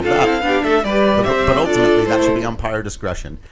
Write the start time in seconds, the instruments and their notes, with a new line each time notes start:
0.00 cello D4, viola F4, violin A4 F5
0.21 cello C4, viola E4
0.41 cello B3, viola D4, violin G4
0.63 cello A3, violin A4 E5
0.83 cello G3, viola G4, violin B4 D5
1.24 cello C4, violin C5 E5
1.64 cello D4, viola F4, violin A4 D5
2.05 cello A3, viola E4, violin C5